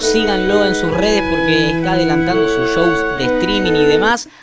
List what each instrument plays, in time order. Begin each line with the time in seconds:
0.00 tuba A3, viola D#4 B4, oboe F#5
0.49 tuba G#3
0.92 tuba F#3, viola E4, oboe G#5
1.38 tuba E3
1.82 oboe F#5
2.29 tuba A3, viola C#5
3.15 viola D#4
3.21 tuba B3, viola B4
3.63 viola A4